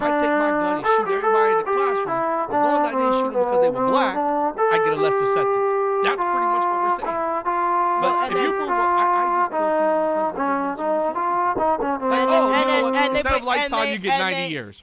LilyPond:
\new Staff \with { instrumentName = "trombone" } { \time 4/4 \tempo 4 = 145 d'2 a'8 g'8 a'4 | g'4 e'4 d'4 c'4 | b4 c'4 d'4 a'4 | g'2. f'4~ |
f'4 e'4 f'2 | g'4 f'2 dis'4~ | dis'4 cis'4 dis'4 f'4 | dis'8 cis'8 c'2. | }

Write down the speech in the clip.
I take my gun and shoot everybody in the classroom, as long as I didn't shoot them because they were black, I get a lesser sentence. That's pretty much what we're saying. Well, But and if you prove, well, I, I just killed people because at the end of the day, I just want to kill people. Like, And- oh, you know what? and they Instead of put- lifetime, and they- you get 90 they- years.